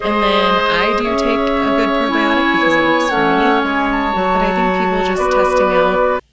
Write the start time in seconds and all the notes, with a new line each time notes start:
0.00 G#3 G#4 C5 D#5
1.03 C#4 C#5 E5
2.07 E4 G#5
2.59 B3
3.09 A3 C#4 F#5
3.61 G#3 G#5
3.91 A5
4.13 F#3 F#4
5.15 B3 B4 D5